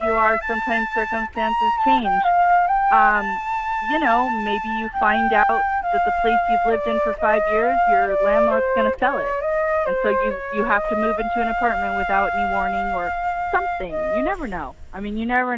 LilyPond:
\new Staff \with { instrumentName = "flute" } { \time 4/4 \tempo 4 = 134 e''4 a''2 ais''4 | a''8 g''8 f''4 g''4 a''4~ | a''2. g''4~ | g''4 f''2 d''4 |
dis''4 f''4 d''4 c''4 | cis''4 dis''4 c''4 cis''4 | dis''4 f''2.~ | f''2. dis''4 | }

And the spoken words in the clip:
you are, sometimes circumstances change. Um, you know, maybe you find out that the place you've lived in for 5 years, your landlord's going to sell it. And so you you have to move into an apartment without any warning or something. You never know. I mean, you never